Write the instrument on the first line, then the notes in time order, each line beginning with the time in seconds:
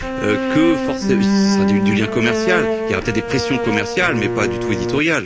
cello
0.01 C4
1.00 G3
2.00 A3
3.03 A#3
4.01 A#2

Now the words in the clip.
euh, que forcément, ce sera du, du lien commercial. Il y aura peut-être des pressions commerciales, mais pas du tout éditoriales.